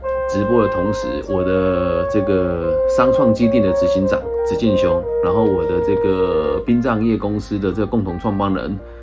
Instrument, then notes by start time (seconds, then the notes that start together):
horn
0.02 C5
1.26 C#5
2.60 C5
3.39 C#5
4.01 C5
4.22 A#4
4.63 C5
5.02 A#4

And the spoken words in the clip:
直播的同时，我的这个商创基地的执行长子健兄，然后我的这个殡葬业公司的这个共同创办人。